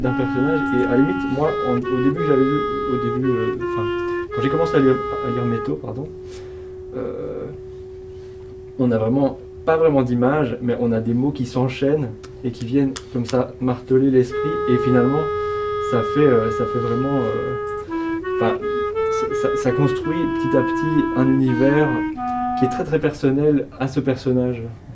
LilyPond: \new Staff \with { instrumentName = "clarinet" } { \time 4/4 \tempo 4 = 84 cis'2 gis'8 fis'8 gis'4~ | gis'8 fis'8 f'4 gis'2 | fis'1~ | fis'1~ |
fis'1 | gis'1~ | gis'4 e'8 fis'8 gis'8 a'8 gis'8 fis'8 | e'2 dis'4 b4 | }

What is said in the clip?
d'un personnage. Et à la limite, moi, au début que j'avais lu, au début, euh, enfin, quand j'ai commencé à lire, à lire Métaux, pardon, euh, on a vraiment, pas vraiment d'image, mais on a des mots qui s'enchaînent et qui viennent comme ça marteler l'esprit. Et finalement, ça fait, euh, ça fait vraiment. Enfin, ça- ça construit petit à petit un univers qui est très très personnel à ce personnage.